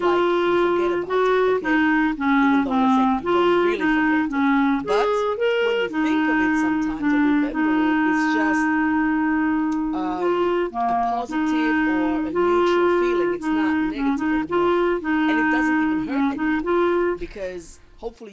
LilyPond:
\new Staff \with { instrumentName = "clarinet" } { \time 4/4 \tempo 4 = 112 f'2 fis'4 dis'4 | cis'4 c'4 f'4 dis'4 | cis'4 gis'4 ais'4 dis'4~ | dis'4 d'4 dis'2~ |
dis'2. f'4 | ais4 dis'2 f'4~ | f'4 dis'4 cis'8 dis'8 f'4 | dis'2 cis'8 dis'8 f'4 | }